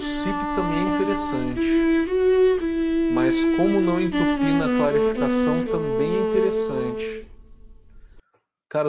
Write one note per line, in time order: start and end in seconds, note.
0.00 1.54 D4
1.55 2.07 E4
2.07 2.58 F#4
2.60 4.12 E4
4.12 4.37 D4
4.37 4.62 C#4
4.62 4.88 B3
4.90 5.15 A3
5.15 5.66 B3
5.66 7.20 A3